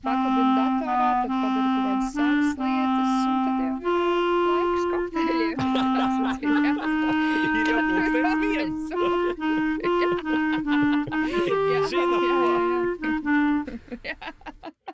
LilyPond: \new Staff \with { instrumentName = "clarinet" } { \time 4/4 \tempo 4 = 141 c'2 b4 c'4~ | c'4 d'4 c'2~ | c'4 f'2. | e'4 c'2 d'4 |
dis'1~ | dis'4 f'4 dis'4 f'4 | dis'4 d'4 dis'8 f'8 g'4 | f'2~ f'8 dis'8 d'4 | }